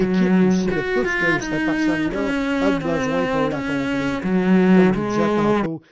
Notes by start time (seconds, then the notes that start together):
0.00 F#3
0.71 F#4
1.04 F4
1.40 D#4
2.14 C#4
2.81 C4
3.51 C#4
4.23 F#3
4.94 G#3